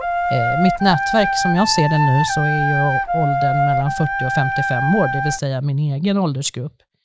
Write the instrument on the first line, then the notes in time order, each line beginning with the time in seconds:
flute
0.00 F5
0.79 G5
1.54 A5
2.28 G5
3.06 F5
3.85 G5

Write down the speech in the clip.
eh, mitt nätverk som jag ser det nu så är ju åldern mellan 40 och 55 år, det vill säga min egen åldersgrupp.